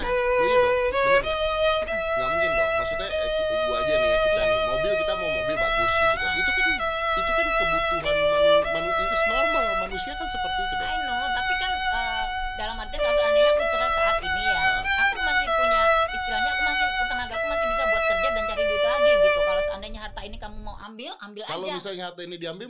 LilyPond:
\new Staff \with { instrumentName = "violin" } { \time 4/4 \tempo 4 = 97 b'4. cis''8 dis''4 e''4~ | e''4 dis''2.~ | dis''4 e''4 fis''4 e''4~ | e''4 d''4 e''2 |
fis''1~ | fis''4 d''4 e''4 fis''4 | g''8 fis''8 e''4 fis''2 | e''2 d''2 | }